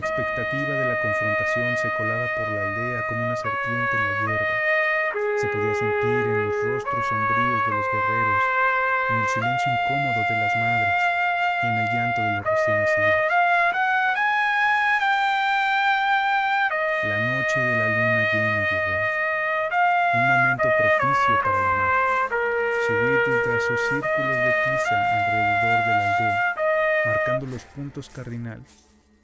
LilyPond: \new Staff \with { instrumentName = "trumpet" } { \time 4/4 \tempo 4 = 70 dis''1 | cis''4 dis''4 gis'2 | cis''4 c''2 f''4~ | f''2~ f''8 dis''4 f''8 |
fis''8 gis''4 g''2 dis''8~ | dis''2. f''4 | dis''8 cis''8 c''4 ais'2 | dis''4 f''2 dis''4 | }